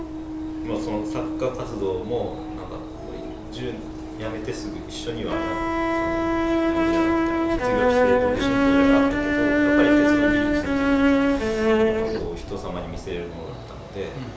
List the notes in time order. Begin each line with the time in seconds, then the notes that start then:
0.00 D#4
5.31 E4
7.59 B3
8.40 C#4
9.11 D4
10.65 C#4
11.39 A3